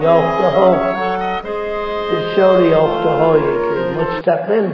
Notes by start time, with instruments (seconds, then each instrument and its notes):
0.00 bassoon C4, clarinet G#4, oboe D#5, flute G#5
0.51 bassoon C#4, flute E5
0.71 oboe C#5
0.94 bassoon F#3, clarinet A4, flute F#5
1.19 oboe D#5
1.42 bassoon G#3, clarinet G#4, oboe C5, flute D#5
2.81 bassoon A3, clarinet F4, flute F5
3.28 bassoon A#3, flute C#5
3.52 oboe A#4
3.75 bassoon F3, flute C5
3.97 oboe A4
4.09 clarinet D#4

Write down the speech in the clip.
یاخته ها بسیار یافته هایی که مستقل